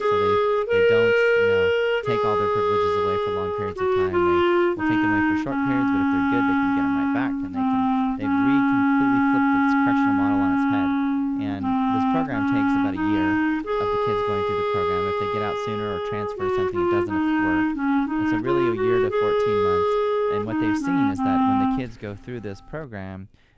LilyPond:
\new Staff \with { instrumentName = "clarinet" } { \time 4/4 \tempo 4 = 88 gis'4 ais'2 gis'4~ | gis'4. fis'8 f'4 dis'4 | cis'2. c'4 | cis'1~ |
cis'4 c'4 cis'4 dis'4 | gis'1 | fis'8 f'8 dis'4 cis'8 dis'8 f'8 fis'8 | gis'2 dis'8 cis'8 c'4 | }